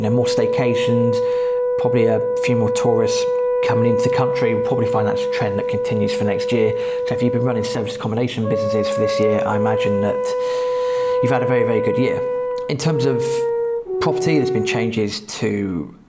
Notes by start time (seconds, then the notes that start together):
0.00 B4
8.41 C#5
9.51 B4
12.78 A#4
13.85 F#4